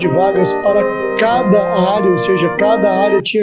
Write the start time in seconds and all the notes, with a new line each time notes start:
0.00 C4 D#4 G4 D#5
0.31 A#3 D4
0.63 G#3 C4 C5
0.98 G3 A#4
1.29 F3 F4 C5
1.94 A#3 A#4 D5
2.56 C4 D#4 D#5
2.92 A4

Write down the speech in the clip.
de vagas para cada área, ou seja, cada área tinha